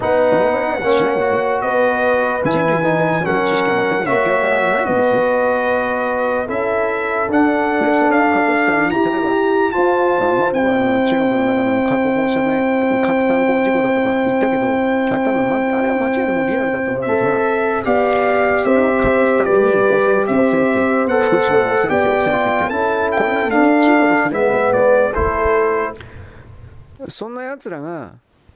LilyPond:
<<
  \new Staff \with { instrumentName = "trumpet" } { \time 4/4 \tempo 4 = 74 fis''2 dis''4 gis''4 | fis''4 e''4 dis''2 | e''4 fis''4 f''4 ais''4 | a''4 g''2.~ |
g''1~ | g''4 e''4 f''4 e''4 | d''4 e''4 fis''4 g''4 | a''8 g''8 f''4 e''8 d''8 c''4 | }
  \new Staff \with { instrumentName = "horn" } { \time 4/4 b'4 cis''4 b'2 | ais'4 cis''4 b'2 | a'2. g'4 | c''1~ |
c''1~ | c''2 d''4 c''4 | b'4 c''2 d''4 | a'2 b'4 a'4 | }
  \new Staff \with { instrumentName = "trombone" } { \time 4/4 dis'4 cis'8 fis'4. e'8 dis'8 | cis'4 fis'2. | e'4 d'2 g'4 | f'4 e'2.~ |
e'1~ | e'4 a'4 g'2~ | g'2 a'4 g'8 f'8 | e'4 d'4 b4 e'4 | }
  \new Staff \with { instrumentName = "tuba" } { \time 4/4 b4 ais4 b4 e4 | fis4 ais4 b2 | cis'4 d'2 e'4 | f'4 c'2.~ |
c'1~ | c'2 b4 c'4 | g4 c'4 b8 a8 b4 | cis'4 d'4 gis4 a4 | }
>>